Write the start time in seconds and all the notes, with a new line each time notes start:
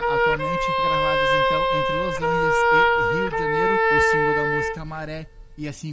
0.00 A#4
0.38 C5
2.21 A#4
3.31 A4